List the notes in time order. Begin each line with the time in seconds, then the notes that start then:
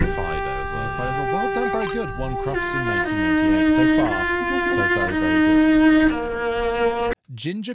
0.02 G4
2.54 F4
3.04 D#4
4.07 F4
5.10 D#4
6.10 A#3